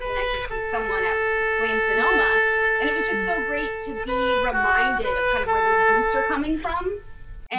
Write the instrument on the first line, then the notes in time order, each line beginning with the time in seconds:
oboe
0.00 B4
0.49 A4
4.07 B4
4.52 F#4
5.03 B4
5.46 A4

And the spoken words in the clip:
connected to someone at Williams Sonoma. And it was just mm-hmm. so great to be reminded of kind of where those roots are coming from. Mm-hmm.